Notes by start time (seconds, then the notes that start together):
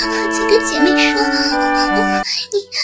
0.00 A3 E4 A4 C#5
0.74 D4 F#5
1.12 C#4
1.49 B3 D5 G5
1.86 G3 F#5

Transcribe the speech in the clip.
几个姐妹说，你